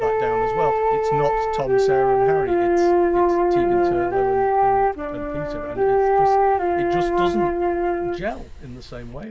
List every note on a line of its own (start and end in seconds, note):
0.00 1.64 A4
1.65 2.46 G4
2.46 4.11 F4
4.11 4.93 G4
4.95 5.76 D4
5.76 6.58 G4
6.58 8.23 F4